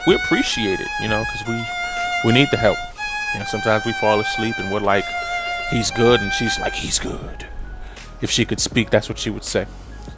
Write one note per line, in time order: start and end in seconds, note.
0.00 0.49 F#5
0.50 1.45 G#5
1.45 2.91 F5
2.97 3.39 G#5
3.39 4.85 G5
4.90 5.87 F5
5.90 6.87 G5